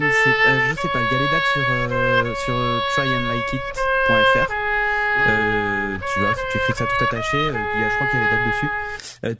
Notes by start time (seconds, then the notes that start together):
0.00 A4
0.76 C#5
1.90 C5
2.24 C#5
3.75 C5
4.48 G#4
6.01 C#5
6.36 C5
6.76 C#5
7.15 D#5
7.52 G#4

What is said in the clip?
ne sais, euh, je sais pas. Il y a les dates sur euh, sur tryandlikeit.fr. Euh, tu vois, tu écris ça tout attaché. euh, y a, je crois qu'il y a les dates dessus. Euh,